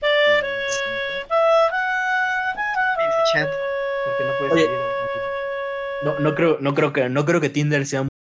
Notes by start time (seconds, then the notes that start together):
0.02 D5
0.41 C#5
1.29 E5
1.70 F#5
2.55 G#5
2.75 F#5
2.96 E5
3.38 C#5